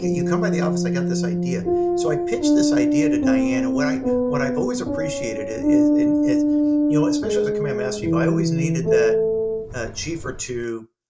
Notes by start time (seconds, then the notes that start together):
0.00 F3
1.65 F4
2.40 D4
3.21 C4
4.03 B3
4.85 C#4
5.62 D4
7.22 G#3
8.03 E3
8.84 A3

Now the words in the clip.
You come by the office. I got this idea." So I pitched this idea to Diane, and what I what I've always appreciated is, is, is you know, especially as a command master chief, I always needed that uh, chief or two